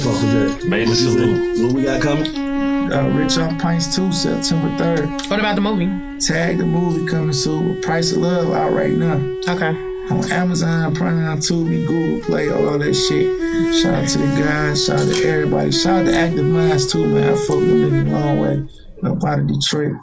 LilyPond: \new Staff \with { instrumentName = "viola" } { \time 4/4 \tempo 4 = 103 cis'4 f'2 dis'4 | cis'4 c'4 cis'2~ | cis'2. fis'4~ | fis'1~ |
fis'1 | ais'4 gis'4 fis'4 e'4 | cis'4 fis'2 e'4 | fis'4 gis'4 fis'8. e'16 dis'4 | }